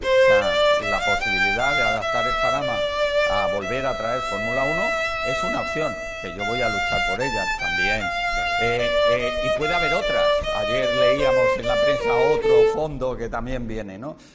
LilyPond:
\new Staff \with { instrumentName = "violin" } { \time 4/4 \tempo 4 = 150 c''4 d''4 e''8 f''8 g''4 | f''4 e''4. d''4.~ | d''4 e''2.~ | e''1 |
f''2 a''4 g''4 | f''2 d''4 dis''4 | f''4 d''4 dis''4 d''4 | c''4 d''4 ais'4 a'4 | }